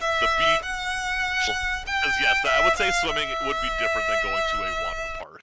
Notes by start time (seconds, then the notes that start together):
0.00 E5
0.62 F#5
1.86 G5
2.45 E5
2.76 F5
3.08 E5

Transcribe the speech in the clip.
the beach. Because yes, I would say swimming would be different than going to a water park.